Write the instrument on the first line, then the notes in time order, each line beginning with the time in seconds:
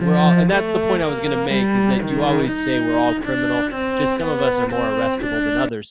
cello
0.00 F3
0.50 A3
1.00 A#3
1.49 G3
2.01 D#3
2.46 D#4
3.24 D4
3.71 C4
4.20 B3
4.70 C4
5.22 D4